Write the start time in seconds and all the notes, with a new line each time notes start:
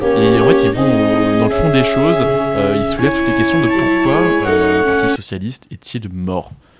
0.00 A#3 C#4 G4 C#5
0.73 C4 D#4 G#4 D#5
1.49 C#4 E5
2.24 C#3
2.96 C#4 E4 C#5 G#5
3.69 F#3 A5
4.08 G#3 G#5
4.44 A3 D#4 F#5
4.83 C#4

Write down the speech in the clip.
Et en fait, ils vont euh, dans le fond des choses, euh, ils soulèvent toutes les questions de pourquoi euh, le Parti Socialiste est-il mort?